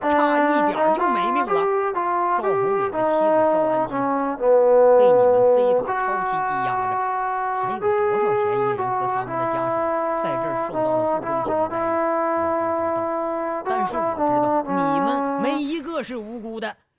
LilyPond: \new Staff \with { instrumentName = "trombone" } { \time 4/4 \tempo 4 = 123 d'4. dis'8 f'4 g'4 | f'4 g'4 dis'2 | cis'4 b2. | fis'1 |
gis'2 fis'4 e'4~ | e'2 dis'4 e'8 dis'8 | e'1 | fis'8 e'8 d'4 cis'2 | }